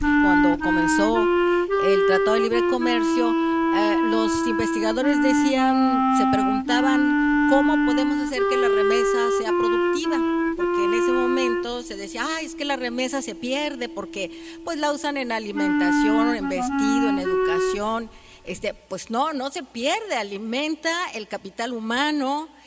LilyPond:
\new Staff \with { instrumentName = "clarinet" } { \time 4/4 \tempo 4 = 108 d'4 dis'4 f'4 g'4~ | g'8 f'8 e'2.~ | e'4 d'4 c'2 | d'2. g'4~ |
g'4 f'4 e'4 f'4~ | f'4 e'2.~ | e'1 | d'4. cis'16 b16 cis'4 fis'4 | }